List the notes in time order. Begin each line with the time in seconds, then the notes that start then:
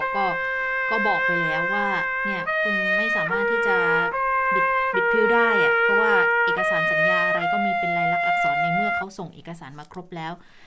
0.00 C5
2.45 D#5
3.29 A#4
4.12 C5
4.93 A#4
6.56 D#5
7.40 F5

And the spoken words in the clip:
ก็ก็บอกไปแล้วว่าเนี่ยคุณไม่สามารถที่จะบิดบิดพริ้วได้อะเพราะว่าเอกสารสัญญาอะไรก็มีเป็นลายลักษณ์อักษรในเมื่อเขาส่งเอกสารมาครบแล้ว